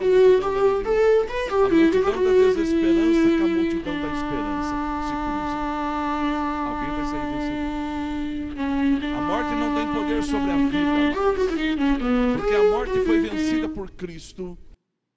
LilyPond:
\new Staff \with { instrumentName = "viola" } { \time 4/4 \tempo 4 = 140 fis'4 g'4 a'4 b'8 g'8 | e'8 fis'16 g'16 fis'4 e'2~ | e'4 d'2.~ | d'1~ |
d'1 | cis'4 d'2. | cis'4 d'4 g'8 fis'16 e'16 dis'8 cis'8 | b4 gis'4 fis'8 e'8 dis'4 | }